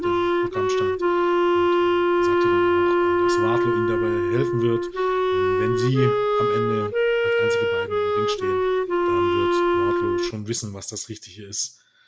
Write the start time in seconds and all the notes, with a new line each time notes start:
0.00 F4
0.50 F#4
0.98 F4
4.92 F#4
5.92 G#4
6.91 A#4
7.87 G#4
8.37 F#4
8.87 F4